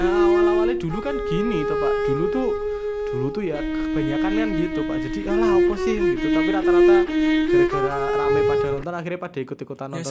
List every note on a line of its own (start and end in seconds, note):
0.00 0.85 F4
0.89 3.53 G#4
3.53 5.29 D#4
5.29 5.73 F4
5.75 5.97 F#4
5.98 6.16 F4
6.16 6.60 D#4
6.62 7.06 F4
7.07 7.47 D#4
7.47 7.69 F4
7.70 7.90 G4
7.90 8.79 G#4